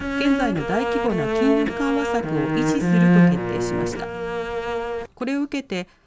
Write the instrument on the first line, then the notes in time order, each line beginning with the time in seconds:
cello
0.00 C#4
0.58 A#3
1.10 A3
1.68 A#3
2.23 D#3
2.80 F3
3.35 A#2
3.95 A#3